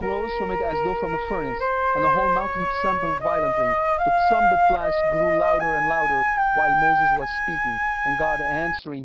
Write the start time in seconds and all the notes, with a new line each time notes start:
0.01 A#4
1.60 C5
2.39 C#5
3.20 D#5
3.98 F5
4.79 D#5
5.59 G#5
6.38 G5
7.20 G#5